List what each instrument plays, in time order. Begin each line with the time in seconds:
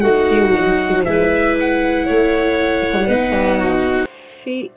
0.00 tuba A3, viola D#4, clarinet F#4, trumpet F#5
0.53 tuba F#3
1.04 tuba G#3, viola E4, clarinet B4, trumpet E5
1.60 trumpet F#5
2.06 tuba A3, clarinet C#5
3.07 tuba B3, viola D#4, clarinet B4
3.58 clarinet F#4